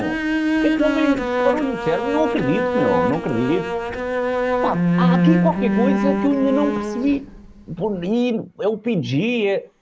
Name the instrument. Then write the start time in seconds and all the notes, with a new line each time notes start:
cello
0.00 D#4
0.79 C#4
1.18 B3
1.58 A#3
2.39 B3
3.14 A#3
3.94 B3
4.72 F3
5.54 G3
6.29 G#3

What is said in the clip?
O que é que o homem parou-lhe o cérebro? Não acredito, meu. Não acredito. Pá, há aqui qualquer coisa que eu ainda não percebi. E é o PG, é...